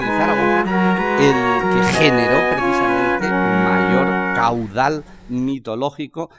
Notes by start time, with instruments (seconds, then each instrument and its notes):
0.00 cello G#3, saxophone D#4, trumpet B4 G#5
0.34 saxophone F4
0.64 cello F#3, saxophone F#4, trumpet A#4 A#5
0.97 cello G#3, trumpet B4
1.29 cello A#3, trumpet C#5
1.60 cello F#3, trumpet A#4
1.91 cello B3, trumpet D#5 G#5
2.56 cello C#4, saxophone F4, trumpet C#5
2.88 trumpet B4
3.19 cello F#3, trumpet A#4 F#5
3.25 saxophone C#4